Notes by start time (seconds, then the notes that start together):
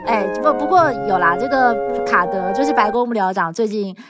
0.00 G#3 D#4 C5 G#5
0.41 F#5
0.73 C#3 C#4 G#4 F5
1.49 C#4 G#4 C#5
1.86 B3
2.20 A#3 A#4 G5